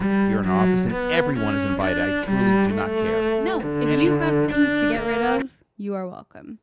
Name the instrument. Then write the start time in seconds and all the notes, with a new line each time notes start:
cello
0.00 G3
0.44 F#3
0.90 B3
1.35 C#4
1.81 D4
2.27 G3
2.69 A3
3.62 D3
4.50 D4
4.95 A#3